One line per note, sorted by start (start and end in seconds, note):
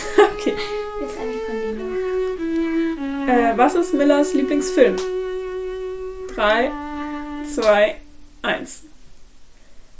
0.00 1.17 G#4
1.17 1.76 A4
1.78 2.36 F#4
2.38 2.97 E4
2.97 3.52 C#4
3.52 6.47 F#4
6.47 7.65 D4